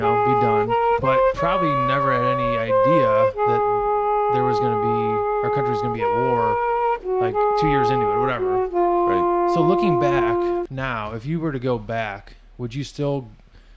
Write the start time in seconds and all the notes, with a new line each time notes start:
0.00 G#4
0.66 A#4
1.01 C5
1.35 C#5
2.66 C5
3.33 G#4
5.98 A#4
7.02 F#4
7.31 G#4
8.35 F#4
8.68 F4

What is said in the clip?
know, be done. But probably never had any idea that there was going to be our country was going to be at war, like two years into it, or whatever. Right. So looking back now, if you were to go back, would you still,